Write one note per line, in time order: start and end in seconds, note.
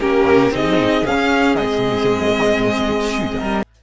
0.00 0.50 A#3
0.00 0.52 C#4
0.00 0.52 G4
0.00 0.53 A#4
0.50 1.02 C4
0.50 1.04 D#4
0.50 3.39 G#4
0.50 1.06 D#5
1.05 1.57 C#4
1.05 1.59 C#4
1.05 1.56 F5
1.56 3.40 G#3
1.56 3.63 C4
1.56 3.63 D#5
3.39 3.63 G3
3.39 3.63 A#4